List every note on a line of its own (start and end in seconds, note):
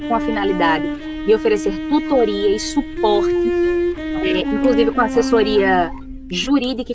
0.00 0.98 D4
0.99 2.96 D#4
2.96 3.94 F4
3.97 4.43 D#4
4.43 4.92 C#4
4.93 5.92 C4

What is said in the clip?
com a finalidade de oferecer tutoria e suporte, é, inclusive com assessoria jurídica e